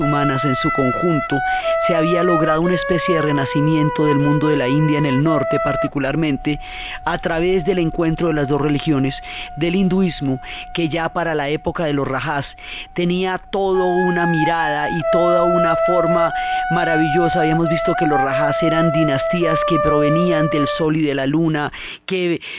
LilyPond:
\new Staff \with { instrumentName = "flute" } { \time 4/4 \tempo 4 = 92 e''2 fis''8 e''8 dis''4 | cis''4 b'2. | e''4 fis''2.~ | fis''1~ |
fis''1~ | fis''4 gis''2 e''4~ | e''4 fis''2 e''8 fis''16 g''16 | e''4.~ e''16 d''2~ d''16 | }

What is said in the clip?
humanas en su conjunto, se había logrado una especie de renacimiento del mundo de la India en el norte particularmente a través del encuentro de las dos religiones, del hinduismo que ya para la época de los Rajas tenía toda una mirada y toda una forma maravillosa. Habíamos visto que los Rajas eran dinastías que provenían del sol y de la luna, que